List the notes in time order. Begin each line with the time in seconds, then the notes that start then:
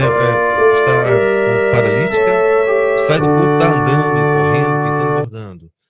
0.00 A#3 F4 D5
0.57 A3
1.04 G3 A#4 E5
2.11 A3 A4 C#5
2.66 G4
3.16 D3 F#4 A4 D5